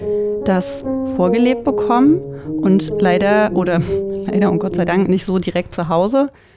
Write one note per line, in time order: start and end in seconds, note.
0.00 0.40 G#3
0.40 0.81 C#4
0.83 1.24 C4
1.24 1.65 A#3
1.66 2.05 G#3
2.05 2.44 C#3
2.44 2.85 D#3
2.88 3.27 G#3
3.27 3.47 G3
3.50 3.87 F3
3.87 4.27 G3
4.27 4.68 G#3
4.70 5.11 F3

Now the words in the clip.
das vorgelebt bekommen und leider oder leider und Gott sei Dank nicht so direkt zu Hause.